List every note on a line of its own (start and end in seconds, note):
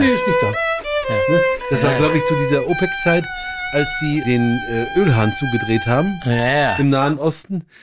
0.00 0.53 B4
0.53 0.80 E5
0.84 1.03 D5
1.03 1.57 C5
1.59 2.66 B4
2.68 3.20 G5
3.20 4.14 F#5
4.15 6.29 G5
6.29 6.83 A5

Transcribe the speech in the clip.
Nee, ist nicht da. Ja. Ne? Das Ja, war, glaube ich, zu dieser OPEC-Zeit, als sie den äh, Ölhahn zugedreht haben Ja, ja. im Nahen Osten.